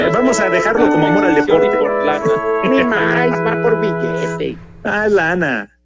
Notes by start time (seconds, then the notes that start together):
0.00 C#4 E4 A4 E5
0.75 D4 F#5
1.46 G#3 B3 B4 E5
1.83 E4 D5
2.19 A3 A4 C#5
2.93 E3 G#4 B4